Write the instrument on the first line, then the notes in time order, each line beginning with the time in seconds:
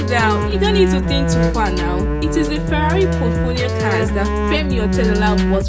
cello
0.00 G#3
0.52 F#3
1.04 E3
1.53 D3
2.53 E3
3.58 A3
4.09 G#3
4.59 F#3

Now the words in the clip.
down. You don't need to think too far now. It is the Ferrari Portofino cars that Femi Otedola bought